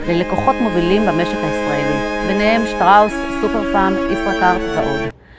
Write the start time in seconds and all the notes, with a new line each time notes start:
0.00 G#3 D#4 C5 G#5
3.08 C#4 E4 C#5
4.08 A3 G5
4.60 F#5
4.81 G5